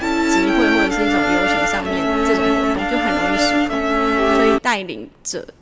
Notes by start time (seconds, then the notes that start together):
0.00 C#4 E4 A4 A5
0.47 G5
0.90 D4 F5
1.83 A3 C#4 E5
2.77 D4 F5
3.69 A3 C#4 E5
4.16 G4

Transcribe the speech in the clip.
集会或者是一种游行上面，这种活动就很容易失控。所以带领者